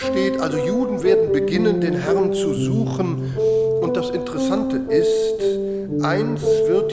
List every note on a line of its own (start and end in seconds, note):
0.01 0.52 C4
0.52 1.03 B3
1.04 1.26 A3
1.26 1.52 G3
1.52 2.04 F3
2.06 2.56 G3
2.56 3.33 C3
3.34 3.84 A3
3.84 4.35 B3
4.35 4.86 C4
4.87 5.38 A3
5.38 5.88 G3
5.88 6.39 D3
6.42 6.92 A3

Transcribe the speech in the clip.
steht. Also Juden werden beginnen, den Herrn zu suchen. Und das Interessante ist, eins wird